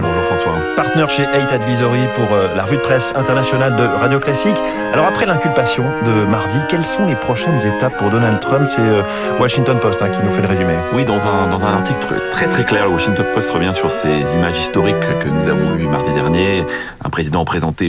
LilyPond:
<<
  \new Staff \with { instrumentName = "clarinet" } { \time 4/4 \tempo 4 = 114 cis''4 fis''4 f''4 dis''4~ | dis''4 cis''4 dis''4 f''4 | dis''4 gis''4 f''4 g''4~ | g''2 gis''4 fis''4 |
f''4 dis''4 cis''2 | dis''4 f''4 fis''2~ | fis''2 e''4 d''8 cis''8 | d''4 cis''4 b'2 | }
  \new Staff \with { instrumentName = "clarinet" } { \time 4/4 ais'4. c''8 cis''4 c''4~ | c''4 ais'4 gis'2~ | gis'4 c''4 ais'2~ | ais'4 c''2 ais'4 |
gis'8 cis''4 c''8 ais'2 | b'2 ais'8 b'8 cis''8 ais'8 | b'2 cis''4 b'4~ | b'4 ais'4 fis'2 | }
  \new Staff \with { instrumentName = "saxophone" } { \time 4/4 f'4 fis'4 gis'2~ | gis'4 f'4 dis'4 cis'4 | dis'2 d'4 dis'4~ | dis'2 f'8 dis'8 cis'8 dis'8 |
f'16 fis'16 gis'4 fis'8 f'4 fis'4~ | fis'4 gis'4 cis'4 fis'8 e'8 | d'8 e'8 fis'4 g'8 fis'4. | g'8 e'8 cis'8 d'16 e'16 d'2 | }
  \new Staff \with { instrumentName = "cello" } { \time 4/4 ais4 dis'4 cis'4 gis4~ | gis4 ais4 c'4 cis'4 | c'4 gis4 ais4 dis4 | dis'8 d'8 c'8 ais8 gis4 ais8 c'8 |
cis'4 gis4 ais4 fis4 | b4 gis4 fis8 gis8 ais8 fis8 | b8 cis'8 d'4 ais4 b4 | e4 fis4 b,2 | }
>>